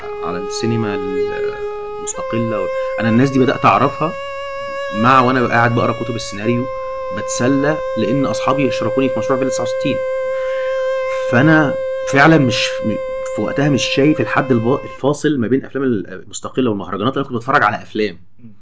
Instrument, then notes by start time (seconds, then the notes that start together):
violin
0.00 G#4
2.13 C5
3.19 C#5
6.41 C5